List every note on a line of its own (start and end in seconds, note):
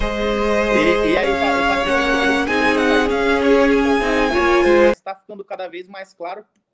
0.00 1.22 G#3
0.00 1.85 G#4
0.00 1.22 C5
0.00 1.23 D#5
1.22 1.84 C#4
1.22 2.46 C#5
1.22 1.85 F5
1.85 2.48 A#3
1.85 2.47 C#4
1.85 2.46 F#5
2.46 3.09 C4
2.46 3.07 D#4
2.46 4.32 G#4
2.46 2.77 G#5
2.77 3.08 F#5
3.07 3.99 C#4
3.07 4.00 C#4
3.07 3.41 F5
3.42 3.70 C#5
3.70 4.94 G#5
4.00 4.31 C4
4.00 4.30 D#4
4.30 4.92 F4
4.30 4.63 C#5
4.37 4.65 A#3
4.63 4.94 G#3
4.63 4.94 C5